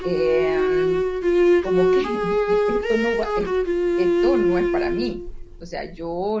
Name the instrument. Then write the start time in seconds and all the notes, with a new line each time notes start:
viola
0.00 F#4
1.22 F4
1.63 F#4
2.03 G#4
2.83 A#4
3.23 G#4
3.45 F#4
3.64 F4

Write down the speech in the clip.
em, como que esto no, esto no es para mí. O sea, yo